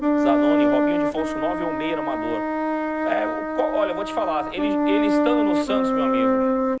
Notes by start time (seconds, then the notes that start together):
0.00 D4
1.15 D#4
4.56 D4
5.66 C4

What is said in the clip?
Zanoni, Robinho de Falso 9 ou Meia Amador. É, olha, vou te falar, ele, ele estando no Santos, meu amigo,